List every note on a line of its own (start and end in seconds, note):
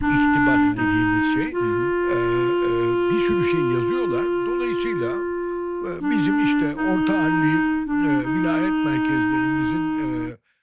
0.01 0.74 D4
0.74 1.49 D#4
1.51 6.00 F4
6.00 6.74 D4
6.74 7.86 D#4
7.86 8.22 D4
8.22 10.28 D#4